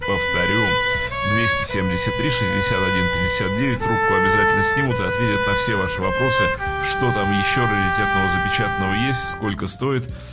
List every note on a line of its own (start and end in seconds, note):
0.01 1.10 B4
1.10 1.66 C#5
1.68 3.79 B4
3.80 4.89 A4
4.89 6.01 B4
6.01 6.57 C5
6.58 9.52 G4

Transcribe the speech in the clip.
Повторю. 273 61 59. Трубку обязательно снимут и ответят на все ваши вопросы. Что там еще раритетного запечатанного есть, сколько стоит